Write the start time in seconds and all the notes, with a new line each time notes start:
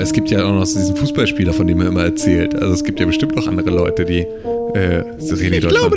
0.00 D#4
0.74 D4
1.44 D#4
2.19 D4
2.96 D#4
3.68 A3
4.43 A#3
5.17 D#3